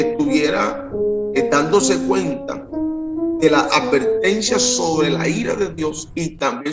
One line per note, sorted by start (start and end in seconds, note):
0.00 0.22 A#3
0.26 0.45 C4
0.45 0.90 C#4
0.92 1.35 G#3
1.35 1.78 A#3
1.78 2.22 C4
2.22 2.67 C#4
2.72 3.16 D#4
3.16 3.38 E4
3.38 3.60 D#4
3.60 3.80 C#4
3.80 4.00 B3
4.00 4.45 A3
4.48 4.92 B3
4.93 5.38 E3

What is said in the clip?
estuviera dándose cuenta de la advertencia sobre la ira de Dios y también